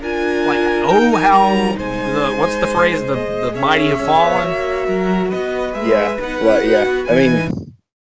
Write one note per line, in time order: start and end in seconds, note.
0.00 0.89 D4
0.00 0.90 F4
0.00 1.76 A#4
0.00 0.89 G#5
0.89 1.32 D#4
0.89 3.11 D#4
0.89 1.11 G5
1.12 1.32 G#5
1.32 1.76 G3
1.32 1.76 A#5
1.76 3.55 G#3
1.76 3.53 C5
1.76 3.11 G#5
3.12 4.42 G#4
3.12 3.55 D#5
3.54 4.20 C#4
3.54 4.86 C#5
3.54 5.30 E5
4.20 4.43 B3
4.42 4.88 A#3
4.42 5.72 F#4
4.86 5.32 F#3
4.86 5.28 A#4
5.28 5.73 B3
5.28 7.49 B4
5.28 5.74 D#5
5.72 6.17 G#3
5.72 6.17 G#4
5.72 6.18 E5
6.20 6.41 B3
6.20 6.41 D#4
6.20 7.04 F#5
6.41 6.63 C#4
6.41 6.63 E4
6.63 6.85 D#4
6.63 7.07 F#4
6.85 7.07 B3
7.04 7.51 E3
7.04 7.29 E4
7.04 7.48 G#5
7.29 7.51 D#4